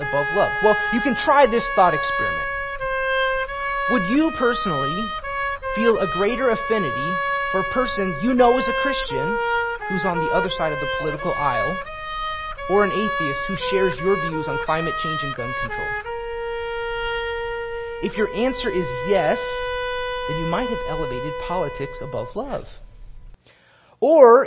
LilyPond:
\new Staff \with { instrumentName = "oboe" } { \time 4/4 \tempo 4 = 86 gis'2 cis''2 | c''4 cis''4 dis''4. cis''8 | c''8 dis''8 cis''2. | c''4 ais'4 gis'8 ais'8 c''4 |
cis''4 dis''4 cis''4. b'8 | cis''8 ais'8 dis''4 cis''8 gis'8 ais'4~ | ais'2 b'2~ | b'1 | }